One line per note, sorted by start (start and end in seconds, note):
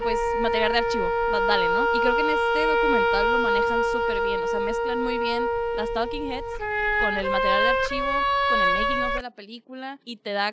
0.00 6.59 A#4
6.59 7.23 G#4
7.23 7.89 C5
7.89 9.20 C#5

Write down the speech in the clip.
pues material de archivo, dale, ¿no? Y creo que en este documental lo manejan súper bien, o sea, mezclan muy bien las talking heads con el material de archivo, con el making of de la película y te da